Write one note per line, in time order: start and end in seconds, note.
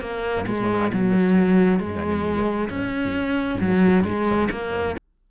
0.00 0.45 A#3
0.46 0.91 G#3
0.93 1.79 F#3
1.79 2.69 G#3
2.69 3.59 C#4
3.60 4.04 F#3
4.04 4.49 G#3
4.51 4.95 A#3